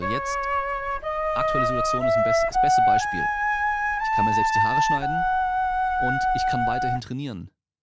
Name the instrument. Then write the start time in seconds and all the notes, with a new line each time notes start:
flute
0.00 C#5
1.01 D#5
2.00 E5
2.52 F#5
2.99 G#5
3.99 A5
5.00 F#5